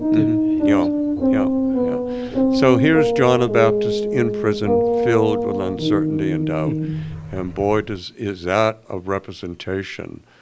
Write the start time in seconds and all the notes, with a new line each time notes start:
0.00 D#4
0.59 D4
1.20 C4
1.74 B3
2.34 C4
2.93 A#3
3.47 G#3
4.65 A#3
5.77 D#3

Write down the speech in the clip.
Mm-hmm. Yeah. Yeah. Yeah. So here's John the Baptist in prison, filled with uncertainty and doubt. Mm-hmm. And boy, does is that a representation